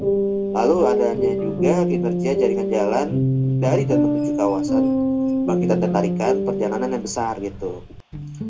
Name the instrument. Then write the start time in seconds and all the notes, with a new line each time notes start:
tuba
0.00 G3
0.77 G#3
1.17 G3
1.57 F3
2.33 G3
3.10 C3
3.89 D4
4.68 C4
5.45 F3
6.23 G3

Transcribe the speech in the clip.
Lalu adanya juga kinerja jaringan jalan dari dan menuju kawasan bangkitan dan tarikan perjalanan yang besar gitu.